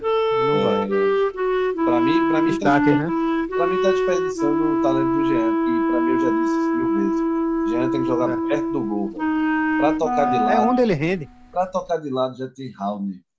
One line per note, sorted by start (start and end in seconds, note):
0.00 0.87 A4
0.87 1.31 G4
1.34 1.74 F#4
1.74 2.60 E4
2.60 3.04 D4
3.04 3.47 E4
3.48 4.34 F#4
4.34 9.12 E4
9.15 10.00 D#4
10.00 10.87 B3